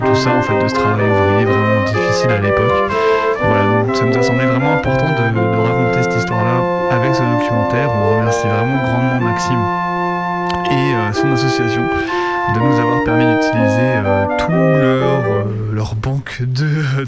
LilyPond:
<<
  \new Staff \with { instrumentName = "trumpet" } { \time 4/4 \tempo 4 = 124 c''2 d''4 dis''4 | d''8 dis''16 f''16 d''4 c''4 d''4 | e''4. f''8 g''4 f''4~ | f''4 a''2.~ |
a''4 g''2 a''4~ | a''2. g''4~ | g''4 a''4 ais''4 g''4 | gis''4 g''8 f''8 dis''4 d''4 | }
  \new Staff \with { instrumentName = "horn" } { \time 4/4 g'8 f'8 g'8 gis'8 g'4. c''16 dis''16 | c''4 b'4 a'4 g'4~ | g'4 c''8 b'8 c''8 ais'8 a'4~ | a'4 c''2 d''4~ |
d''2 c''2~ | c''1~ | c''2 ais'2 | c''4 d''4 c''4. b'8 | }
  \new Staff \with { instrumentName = "trombone" } { \time 4/4 dis'8 d'8 dis'8 f'8 dis'16 d'8. c'4 | gis'4 g'8 f'8 e'4 d'4 | c'8 b8 c'8 d'8 e'4 c'4~ | c'4 f'2.~ |
f'2 e'4 f'4~ | f'2. g'4~ | g'4 f'2 dis'4~ | dis'4 d'4 g'4 gis'8 g'8 | }
  \new Staff \with { instrumentName = "tuba" } { \time 4/4 c4 c'4 b4 c'4 | f4 g4 a4 b4 | c'2 c4 f4~ | f2 f'8 e'8 d'8 c'8 |
ais8 a8 ais4 c'4 f4~ | f2 f'4 e'4~ | e'4 f'4 d'4 dis'4 | c'4 b4 c'4 f8 g8 | }
>>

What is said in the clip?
tout ça en fait, de ce travail ouvrier vraiment difficile à l'époque. Voilà, donc ça nous a semblé vraiment important de raconter cette histoire-là avec ce documentaire. On remercie vraiment grandement Maxime et euh, son association de nous avoir permis d'utiliser euh, tout leur, euh, leur banque de,